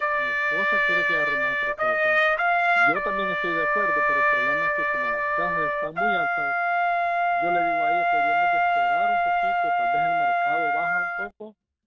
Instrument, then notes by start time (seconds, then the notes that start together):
trumpet
0.00 D5
1.78 D#5
2.38 F5
2.94 D5
5.95 F5